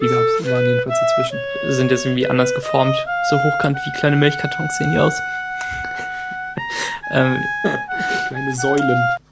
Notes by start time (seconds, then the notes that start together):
0.00 A4
0.43 B4
0.88 E5
1.30 C#5
2.20 B4
2.62 D#5
3.05 F5
3.72 F#5
6.56 A#5
7.01 G#5
7.87 F#5
8.33 G#5
8.57 F#5
8.78 F5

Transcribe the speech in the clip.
Die gab's, waren jedenfalls dazwischen. Sind jetzt irgendwie anders geformt. So hochkant wie kleine Milchkartons sehen die aus. ähm, Kleine Säulen.